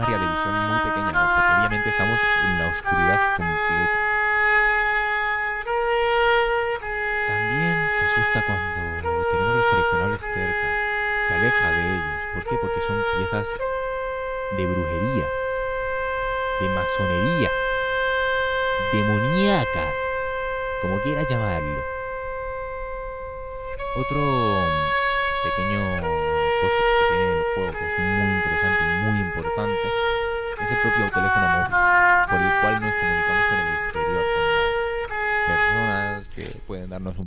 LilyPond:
\new Staff \with { instrumentName = "oboe" } { \time 4/4 \tempo 4 = 53 dis'4 f'8 gis'4 g'8 gis'4~ | gis'4 ais'4 gis'2 | ais'4 gis'2 ais'4 | c''1~ |
c''1~ | c''4 cis''2 ais'4~ | ais'8 gis'4. ais'4 gis'8 fis'8 | f'8 g'8 gis'4 ais'4 gis'4 | }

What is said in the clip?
área de visión muy pequeña, porque obviamente estamos en la oscuridad completa. También se asusta cuando tenemos los coleccionables cerca. Se aleja de ellos. ¿Por qué? Porque son piezas de brujería, de masonería, demoníacas, como quieras llamarlo. Otro pequeño coso que tiene el juego que es muy interesante y muy importante es el propio teléfono móvil, por el cual nos comunicamos con el exterior, con las personas que pueden darnos un